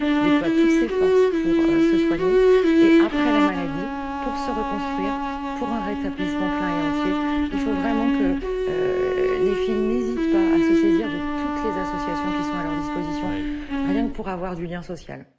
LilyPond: \new Staff \with { instrumentName = "viola" } { \time 4/4 \tempo 4 = 136 d'4 e'4 fis'4 e'4~ | e'4 fis'4 e'4 d'4 | cis'1~ | cis'2 d'2~ |
d'4 cis'2 fis'4~ | fis'2. e'4~ | e'4 d'2.~ | d'2. cis'4 | }